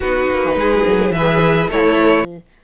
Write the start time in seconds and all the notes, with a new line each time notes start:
0.00 B3 D#4 F#4 B4
0.30 A#3
0.55 G#3 G#4
0.86 F#3
1.10 E3 B4 E5
1.17 G#4
1.68 A3 E4 A4 C#5